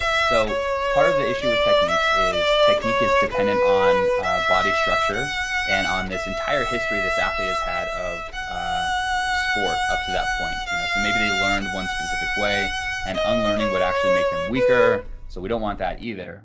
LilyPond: \new Staff \with { instrumentName = "violin" } { \time 4/4 \tempo 4 = 128 e''4 cis''2 d''4 | e''4 d''4 cis''4 b'4~ | b'4 e''2 fis''4~ | fis''4 e''2.~ |
e''4.~ e''16 fis''2~ fis''16~ | fis''2~ fis''8. f''4~ f''16~ | f''8. fis''2.~ fis''16 | dis''4 cis''2 b'4 | }